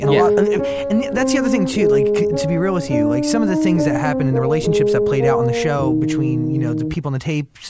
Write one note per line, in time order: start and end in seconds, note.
0.01 0.57 G#3
0.57 1.15 C#4
1.15 1.73 C4
1.76 2.31 G#3
2.31 2.89 C#4
2.90 3.47 D4
3.47 3.76 D#4
3.76 4.02 D4
4.02 4.31 C4
4.33 4.62 A#3
4.63 5.19 G#3
5.19 5.77 A#3
5.77 6.93 D#3